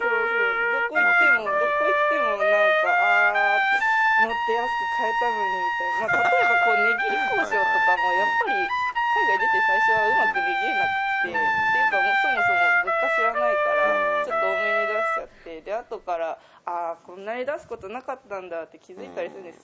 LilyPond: \new Staff \with { instrumentName = "trumpet" } { \time 4/4 \tempo 4 = 126 ais'2 f''4 d''4~ | d''4 dis''4 f''4 g''4 | a''4 ais''2.~ | ais''8. f''2 g''4 a''16~ |
a''8. ais''4 g''8 b''8 ais''4 a''16~ | a''4.~ a''16 g''2 a''16~ | a''4 g''4 f''4 e''4 | d''2 e''2 | }